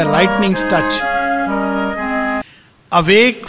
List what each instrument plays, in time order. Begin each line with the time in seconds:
0.00 bassoon G3, clarinet A#3, oboe A#4, flute D#5
0.23 flute C#5
0.51 bassoon G#3, clarinet D#4, oboe G#4, flute C5
0.98 clarinet C#4, bassoon C#4, flute F5
1.45 bassoon G3, oboe A#4, flute D#5
1.96 bassoon G#3, clarinet C4, oboe G#4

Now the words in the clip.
lightning touch awake